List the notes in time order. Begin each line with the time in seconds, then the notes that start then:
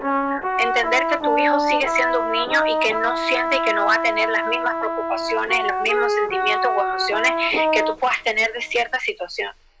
0.00 C#4
0.42 F#4
0.83 E4
1.21 D4
1.85 E4
2.48 D#4
2.91 E4
5.48 F#4
5.88 G#4
6.30 F#4
7.12 E4
7.55 D#4